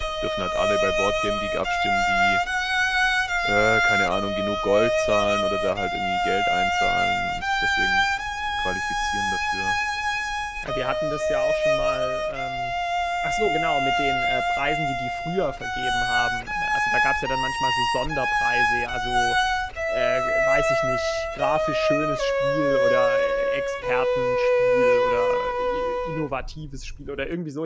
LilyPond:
\new Staff \with { instrumentName = "violin" } { \time 4/4 \tempo 4 = 73 dis''2 f''4 fis''4 | f''4 dis''2 f''4~ | f''4 g''4 gis''2~ | gis''4 dis''2 f''4~ |
f''2. fis''4 | gis''4 ais''4 gis''4 fis''4 | e''2 dis''4 cis''4~ | cis''4 b'2. | }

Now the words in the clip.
dürfen halt alle bei Boardgame Geek abstimmen, die äh, keine Ahnung, genug Gold zahlen oder da halt irgendwie Geld einzahlen und sich deswegen qualifizieren dafür. Ja, wir hatten das ja auch schon mal ähm, Ach so, genau, mit den äh, Preisen, die die früher vergeben haben. Äh, also da gab es ja dann manchmal so Sonderpreise, ja, so, äh, weiß ich nicht, grafisch schönes Spiel oder äh, Expertenspiel oder innovatives Spiel oder irgendwie so.